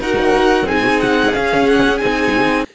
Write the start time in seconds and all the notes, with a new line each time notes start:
0.00 D#4 F#4 A#4 F#5
0.64 C4 D#4 G#4 G#5
1.00 F#5
1.32 C#4 F5
1.67 F#5
1.98 C4 D#4 G#5